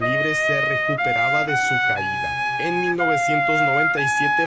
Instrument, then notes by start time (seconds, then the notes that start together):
trumpet
0.00 D#5
0.97 F5
1.47 F#5
1.96 G#5
2.98 F5
3.96 G#5